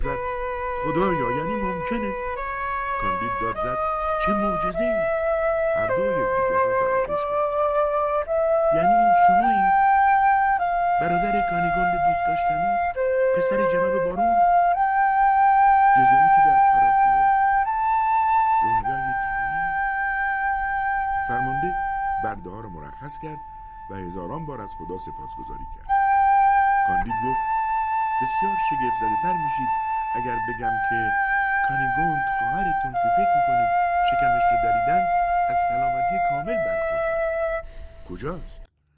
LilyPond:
\new Staff \with { instrumentName = "flute" } { \time 4/4 \tempo 4 = 51 b'2 cis''4 dis''4 | e''4 c''4 d''4 e''8 f''8 | g''4 f''2 c''4 | f''8 g''2~ g''8 a''4 |
g''2. a''4~ | a''2 g''4 a''4~ | a''2 g''2 | f''2. e''4 | }